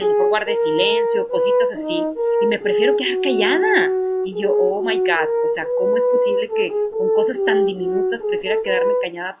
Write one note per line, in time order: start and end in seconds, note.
0.00 0.41 G#4
0.46 1.29 A#4
1.29 1.72 B4
1.75 2.15 D#4
2.15 2.58 A#4
2.61 3.02 G#4
3.02 4.31 F#4
4.31 4.75 G#4
4.75 5.16 F#4
5.16 5.59 A#4
5.62 6.48 B4
6.49 6.69 A4
6.69 6.90 G#4
6.92 7.33 A4
7.33 7.75 G4
7.75 8.18 F#4
8.19 8.41 G#4
8.45 8.64 A4
8.64 9.07 B4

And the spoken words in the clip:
a lo mejor guarde silencio, cositas así, y me prefiero quedar callada. Y yo, oh my God, o sea, ¿cómo es posible que con cosas tan diminutas prefiera quedarme callada